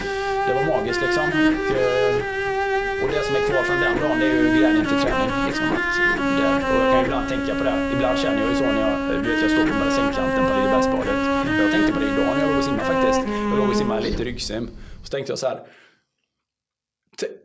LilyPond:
\new Staff \with { instrumentName = "cello" } { \time 4/4 \tempo 4 = 136 g'2 f'4 dis'8 g'8 | gis'4 g'2 gis'4 | f'4 dis'2 cis'8 c'8 | cis'8 dis'8 f'4 cis'4 c'4 |
cis'1~ | cis'4 dis'4 cis'4 c'4~ | c'4 cis'4 dis'4 cis'4~ | cis'4 c'4 gis2 | }